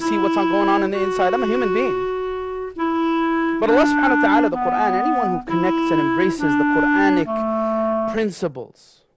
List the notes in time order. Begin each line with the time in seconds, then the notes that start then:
0.00 E4
0.90 F#4
2.76 E4
3.64 D4
4.51 B3
5.47 E4
6.37 D4
7.24 A3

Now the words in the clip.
see what's going on in the inside. I'm a human being. But Allah subhanahu wa ta'ala, the Quran, anyone who connects and embraces the Quranic principles